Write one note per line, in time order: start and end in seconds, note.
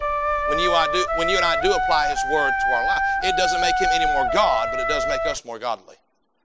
0.00 1.07 D5
1.07 1.60 E5
1.60 2.14 F#5
2.14 3.20 G5
3.20 4.28 F#5
4.28 5.35 E5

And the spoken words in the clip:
when you, I do, when you and I do apply His Word to our life, it doesn't make Him any more God, but it does make us more godly.